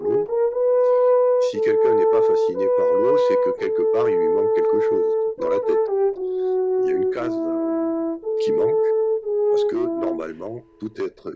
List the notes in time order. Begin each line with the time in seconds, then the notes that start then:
0.00 G#4
0.28 A#4
0.52 B4
1.53 A4
2.54 B4
3.58 A4
5.38 B4
5.63 A4
5.87 G4
6.16 F#4
7.17 E4
8.22 A4
9.22 G#4
9.73 E4